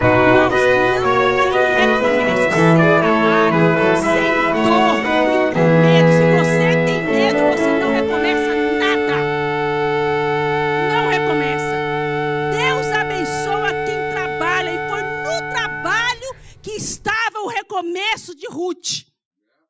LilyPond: <<
  \new Staff \with { instrumentName = "trumpet" } { \time 4/4 \tempo 4 = 119 b'4 dis''4 cis''4 dis''4 | e''4. d''8 cis''4 b'4 | e''4 fis''2 e''4~ | e''1 |
fis''1~ | fis''1~ | fis''1~ | fis''1 | }
  \new Staff \with { instrumentName = "violin" } { \time 4/4 fis'4 b'4 cis''4 b'4~ | b'4 a'8 gis'8 a'4 gis'8 a'8 | b'4 cis''4 b'8 fis'8 gis'4~ | gis'2 a'2~ |
a'1~ | a'1~ | a'1~ | a'1 | }
  \new Staff \with { instrumentName = "horn" } { \time 4/4 dis'4 fis'2. | b4 e'2.~ | e'2 dis'4 b4~ | b2 cis'8 d'8 e'8 cis'8 |
d'1~ | d'1~ | d'1~ | d'1 | }
  \new Staff \with { instrumentName = "double bass" } { \time 4/4 b,4 b4 ais4 b8 a8 | gis8 fis8 e4 a4 e8 fis8 | gis4 a4 b4 e4~ | e2 a8 b8 cis'8 a8 |
d'2 d2~ | d1~ | d1~ | d1 | }
>>